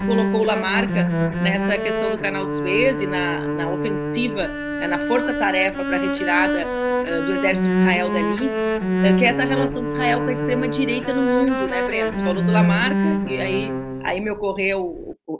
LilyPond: \new Staff \with { instrumentName = "cello" } { \time 4/4 \tempo 4 = 136 g4 a8 g8 f8 e8 f8 g8 | a4 d2.~ | d2 d'2~ | d'4 cis'4 d'4 b4 |
cis'4 fis4 gis4 a4 | fis4 cis4 d2~ | d4 b4 c'8 b8 a8 g8 | f4 g4 c2 | }